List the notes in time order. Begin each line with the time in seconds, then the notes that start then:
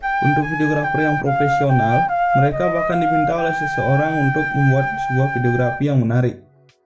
0.02 G5
0.42 G#5
0.83 G5
1.25 F5
1.68 G5
2.09 F5
2.50 D#5
2.92 F5
3.36 G5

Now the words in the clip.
untuk videografer yang profesional, mereka bahkan diminta oleh seseorang untuk membuat sebuah videografi yang menarik.